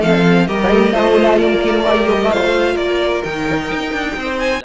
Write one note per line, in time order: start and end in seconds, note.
0.00 0.47 F3
0.00 0.47 C4
0.00 0.46 A4
0.00 0.46 F5
0.46 0.93 G3
0.46 0.92 G4
0.46 0.92 A#4
0.46 1.39 D#5
0.92 1.39 A3
0.92 1.85 F4
0.92 1.38 C5
1.39 1.85 A#3
1.39 2.32 A#4
1.39 2.08 D5
1.85 2.06 A3
1.85 2.31 G4
2.06 2.29 G3
2.06 2.31 D#5
2.31 2.75 A3
2.31 3.23 F4
2.31 2.73 C5
2.31 2.76 F5
2.73 3.21 A#3
2.73 4.12 A#4
2.73 3.22 D5
3.23 3.70 D#3
3.23 4.61 D#4
3.23 4.39 G5
3.70 3.92 D#4
3.92 4.15 D4
4.16 4.61 C4
4.16 4.61 C5
4.39 4.61 G#5